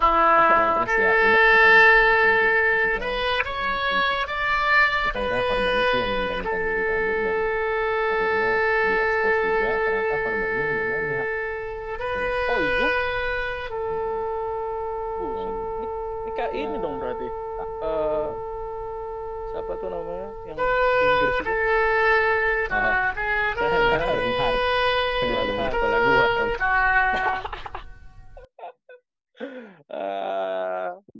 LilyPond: \new Staff \with { instrumentName = "oboe" } { \time 4/4 \tempo 4 = 70 e'4 a'2~ a'8 b'8 | cis''4 d''4 b'4. a'8~ | a'1~ | a'2 b'2 |
a'1~ | a'1 | b'4 a'4. fis'8 gis'8 ais'8 | b'2 ais'4 fis'4 | }